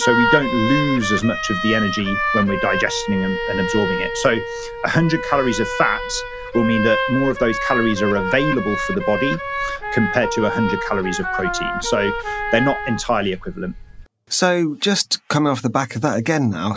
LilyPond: \new Staff \with { instrumentName = "oboe" } { \time 4/4 \tempo 4 = 147 ais'4 c''4. d''8 dis''4~ | dis''4 d''4 c''4 ais'4~ | ais'1 | b'1 |
c''2 cis''4. c''8 | ais'8 c''8 cis''4 c''4 cis''4 | gis'4 ais'2 gis'8 fis'8 | f'4 ais'4 gis'2 | }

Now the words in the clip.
So we don't lose as much of the energy when we're digesting and, and absorbing it. So 100 calories of fat will mean that more of those calories are available for the body compared to 100 calories of protein. So they're not entirely equivalent. So, just coming off the back of that again now.